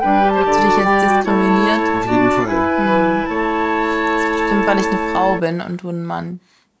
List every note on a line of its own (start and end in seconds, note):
0.00 0.45 G3
0.00 0.20 D4
0.00 0.32 B4
0.00 0.29 G5
0.20 0.61 G4
0.29 0.44 C5
0.29 0.80 A5
0.45 0.83 D3
0.45 1.24 D5
0.63 0.83 F#4
0.83 1.23 G3
0.83 1.05 G4
0.83 1.24 G5
1.05 1.24 F#4
1.24 2.07 A3
1.24 2.04 E4
1.24 2.05 C#5
1.24 2.46 A5
2.04 2.46 D4
2.04 2.45 F#4
2.04 2.47 D5
2.45 5.40 E4
2.45 2.84 E4
2.45 3.29 B4
2.45 3.25 G#5
2.84 3.25 E3
3.25 5.40 A3
3.25 5.40 C#5
3.25 5.39 A5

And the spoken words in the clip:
Fühlst du dich jetzt diskriminiert? auf jeden Fall. Das ist bestimmt, weil ich eine Frau bin und du ein Mann.